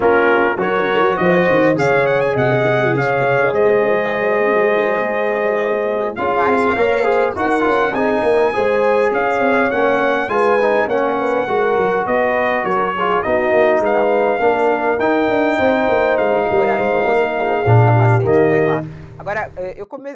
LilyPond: <<
  \new Staff \with { instrumentName = "trumpet" } { \time 4/4 \tempo 4 = 102 ais'4 cis''4 dis''4 f''8 fis''16 gis''16 | fis''4 f''4 dis''2~ | dis''2~ dis''8 f''4.~ | f''8 fis''4 gis''2 f''8~ |
f''8 fis''4 gis''4 fis''4.~ | fis''8 dis''4 cis''4 dis''4 f''8~ | f''4. g''2 f''8~ | f''2. dis''4 | }
  \new Staff \with { instrumentName = "horn" } { \time 4/4 f'4 ais'4 c''4 cis''4 | dis''4 cis''4 c''2~ | c''2~ c''8 gis'4 cis''8 | c''8 ais'4 gis'8 ais'8 c''4 cis''8~ |
cis''4. b'4 cis''8 b'8 ais'8~ | ais'8 b'4 ais'8 gis'8 fis'4 b'8~ | b'8 ais'2 c''4. | ais'8 c''8 ais'8 gis'4 g'4. | }
  \new Staff \with { instrumentName = "trombone" } { \time 4/4 cis'4 fis'2 gis'4~ | gis'1~ | gis'2~ gis'8 f'4 ais'8 | gis'8 fis'8 f'8 dis'4 gis'4.~ |
gis'8 cis'4 f'8 dis'8 cis'4 fis'8~ | fis'2 f'8 dis'4.~ | dis'8 d'4 dis'2~ dis'8~ | dis'2 d'4 ais4 | }
  \new Staff \with { instrumentName = "tuba" } { \time 4/4 ais4 fis4 f8 dis8 cis4 | c4 cis4 gis2~ | gis2~ gis8 cis'8 c'8 ais8~ | ais8 dis'8 cis'8 c'8 ais8 gis4 cis'8 |
c'8 ais4 gis4 ais4 gis8 | fis8 b4 fis4 b8 ais8 gis8~ | gis8 ais4 dis'8 d'8 c'8 ais8 gis8 | g8 gis8 ais4 ais,4 dis4 | }
>>